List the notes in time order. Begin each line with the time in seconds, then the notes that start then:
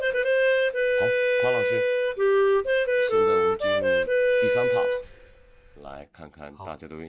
0.00 C5
0.13 B4
0.24 C5
0.73 B4
2.16 G4
2.64 C5
2.86 B4
3.09 A4
3.60 D5
3.81 C5
4.06 B4